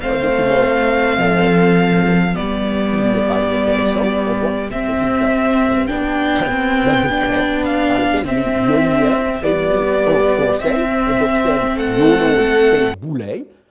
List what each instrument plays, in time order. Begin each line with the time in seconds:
0.00 cello A3, viola C4, violin C5 F5
1.17 cello F3, violin A4
2.33 cello G3, viola B3, violin G4 D5
4.71 cello C4, viola C4, violin E5
5.87 cello B3, viola D4, violin G5
6.49 viola C4
7.09 viola D4
7.64 violin F5
8.24 viola C4, cello C4, violin E5
9.42 viola G3, cello B3, violin D5
10.60 cello C4, viola C4, violin E5
11.74 cello A3, violin A4 F#5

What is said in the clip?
un document qui n'est pas inintéressant. On voit qu'il s'agit euh, d'un décret par lequel les Ioniens, réunis en conseil, Edoxen Ionon te Boulei,